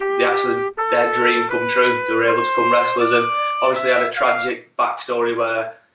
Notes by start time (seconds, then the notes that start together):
0.00 G4
0.77 A4
1.49 B4
2.26 C5
2.99 D5
3.75 E5
4.15 F5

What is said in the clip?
they actually their dream come true. They were able to come wrestlers, and obviously had a tragic backstory where